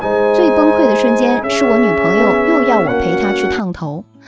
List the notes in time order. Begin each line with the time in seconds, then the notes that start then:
0.00 G#3 D#4 C5 G#5
1.42 C#4 G#4 E5
2.16 B3
2.87 A#3 F#4 F#5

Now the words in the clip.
：“最崩溃的瞬间是我女朋友又要我陪她去烫头，